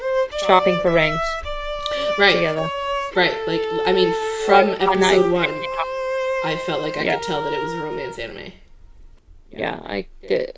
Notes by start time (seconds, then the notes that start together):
0.00 C5
0.31 D5
0.86 E5
1.44 D5
2.56 C#5
3.15 A4
4.79 G4
5.36 C5
7.05 A#4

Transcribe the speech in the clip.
shopping for rings right. together. Right. Like I mean from Like, and I- episode 1 I felt like I Yeah. could tell that it was a romance anime. Yeah, I did.